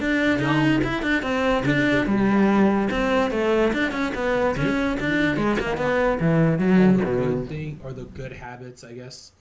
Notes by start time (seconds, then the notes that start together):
0.00 D4
0.39 D#4
0.84 E4
1.02 D4
1.22 C4
1.65 D4
2.06 G3
2.90 C4
3.30 A3
3.73 D4
3.91 C#4
4.14 B3
4.56 C#4
5.00 D4
5.36 G#3
5.59 A#3
5.77 B3
6.20 E3
6.58 F#3
7.04 B2